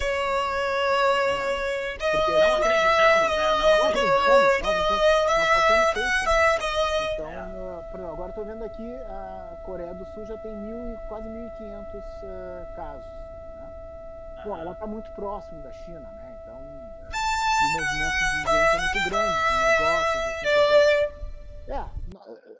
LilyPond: \new Staff \with { instrumentName = "violin" } { \time 4/4 \tempo 4 = 91 cis''2. dis''4 | e''4 dis''4 cis''4 dis''4 | e''4 fis''8 e''8 dis''4 e''4~ | e''1~ |
e''1~ | e''1~ | e''2 a''4 fis''4 | e''8 fis''16 g''16 e''2 d''4 | }